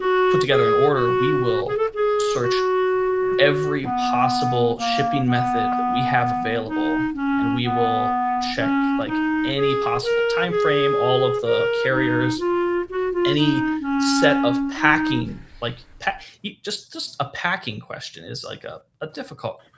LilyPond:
\new Staff \with { instrumentName = "clarinet" } { \time 4/4 \tempo 4 = 126 fis'4 gis'4 fis'4. gis'16 a'16 | gis'4 fis'2. | b2 ais4 b4~ | b2 dis'4 cis'4 |
b2 cis'4 dis'4 | gis'4 ais'4 gis'2 | ais'4 dis'4 f'4 fis'8 f'8 | dis'4 cis'2 dis'4 | }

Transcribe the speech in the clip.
put together an order we will search every possible shipping method that we have available and we will check like any possible time frame all of the carriers any set of packing like just just a packing question is like a, a difficult